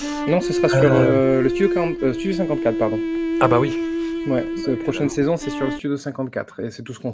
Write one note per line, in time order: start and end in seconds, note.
0.00 0.38 D4
0.40 0.79 F4
0.79 1.19 E4
1.21 1.98 F4
1.98 5.38 E4
5.41 5.79 D4